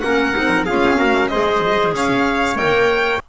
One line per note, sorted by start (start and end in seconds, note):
0.00 0.35 A#3
0.00 0.33 C#4
0.00 0.65 A#4
0.00 0.64 F#5
0.33 0.68 C4
0.33 0.65 D#4
0.65 1.32 C#4
0.65 0.96 F4
0.65 0.97 G#4
0.65 1.28 F5
0.96 1.28 F#4
0.96 1.29 A#4
1.28 1.93 G#3
1.28 2.55 G#4
1.28 1.94 C5
1.28 1.91 D#5
1.93 2.56 C#4
1.93 3.20 C#5
1.93 2.57 F5
2.55 3.20 A#3
2.55 3.19 A#4
2.55 3.20 G5